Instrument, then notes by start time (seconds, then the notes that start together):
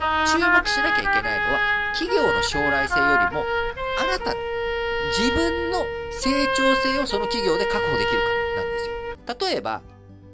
oboe
0.00 D#4
0.40 F4
0.64 G#4
1.03 G4
1.22 G#4
2.07 A#4
2.51 G#4
2.89 F4
3.30 A#4
3.76 C5
4.19 A#4
6.22 C5
7.09 A#4